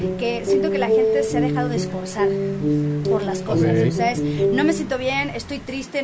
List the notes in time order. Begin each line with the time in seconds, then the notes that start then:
0.00 F#3
0.45 G3
0.86 A3
1.30 D3
1.74 F#3
2.17 G3
2.60 D3
3.04 G3
3.25 F#3
3.51 E3
3.94 F#3
4.14 D3
4.37 G3